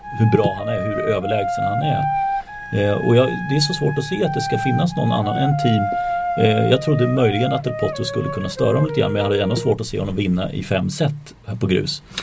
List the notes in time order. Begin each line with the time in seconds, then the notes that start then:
0.00 G#5
0.57 D#5
1.21 F5
1.81 G5
2.46 G#5
4.24 G5
4.89 G#5
5.20 F#5
5.51 F5
6.72 D#5
7.16 F#5
7.31 F5
7.63 D#5
7.92 C#5
8.56 C5
8.86 A#4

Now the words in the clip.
hur bra han är, hur överlägsen han är. Eh, och jag, det är så svårt att se att det ska finnas någon annan än team jag trodde möjligen att Del Potro skulle kunna störa honom lite grann men jag hade ändå svårt att se honom vinna i fem set på grus.